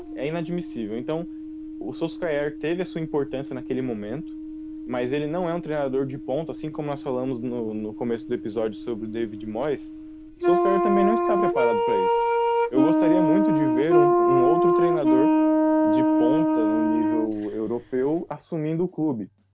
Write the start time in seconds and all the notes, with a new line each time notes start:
0.00 D#4
10.38 F4
11.53 A#4
12.70 D#4
13.86 F4
14.99 D#4